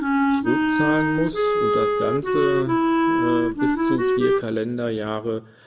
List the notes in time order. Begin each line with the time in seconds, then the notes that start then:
0.00 C#4
0.42 D#4
1.32 G#4
2.22 F#4
2.65 E4
3.55 D4
3.75 E4
3.97 F#4
4.18 G4